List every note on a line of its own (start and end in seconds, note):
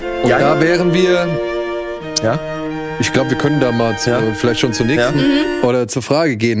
0.00 0.67 A3
0.00 2.00 F4
0.00 0.67 C5
0.00 0.66 F5
0.66 2.01 A#3
0.66 5.67 A#4
0.66 1.99 D5
2.00 3.66 D#3
2.00 5.00 D#4
2.00 2.68 D#5
2.70 4.70 G5
3.66 5.00 D#4
4.70 5.00 G#5
5.00 5.67 D4
5.00 5.67 F4
5.00 5.67 A#5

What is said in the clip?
Und Jein? da wären wir, ja? ich glaube, wir können da mal zu, Ja. vielleicht schon zur nächsten Mhm. oder zur Frage gehen.